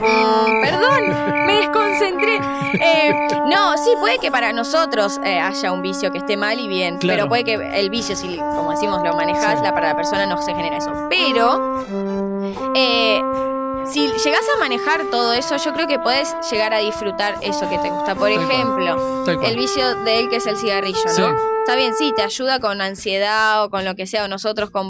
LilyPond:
\new Staff \with { instrumentName = "trombone" } { \time 4/4 \tempo 4 = 86 a4 d'2 cis'4 | d'2 cis'2~ | cis'1 | d'1 |
c'4 g4 c'2 | a'4 g'4 e'2~ | e'4 d'4 c'2 | g'2 a'2 | }